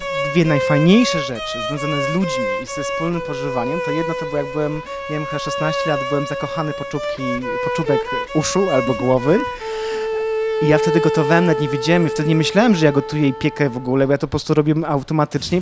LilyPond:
\new Staff \with { instrumentName = "violin" } { \time 4/4 \tempo 4 = 136 cis''4 c''4 cis''4 dis''4 | cis''4 c''4 cis''4 b'4~ | b'2. cis''4~ | cis''2.~ cis''8. d''16~ |
d''16 cis''8 b'4 a'8 b'8 cis''4~ cis''16~ | cis''8. b'4 a'2~ a'16~ | a'1~ | a'1 | }